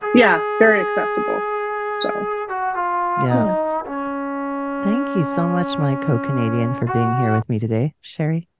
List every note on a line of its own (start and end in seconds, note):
0.02 2.48 G#4
2.48 2.75 F#4
2.75 3.29 F4
3.29 3.84 D#4
3.85 6.87 C#4
6.87 7.42 F#4